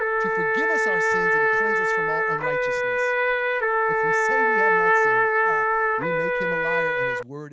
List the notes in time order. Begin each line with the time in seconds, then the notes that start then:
0.00 A4
2.42 B4
3.61 A4
6.01 B4